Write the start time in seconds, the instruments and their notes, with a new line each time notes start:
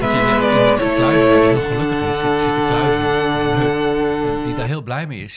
0.00 cello G#3, viola B3, violin B4 E5
0.40 violin D5
0.77 cello A3, viola E4, violin A4 C#5
1.54 cello D3, viola D4, violin F#5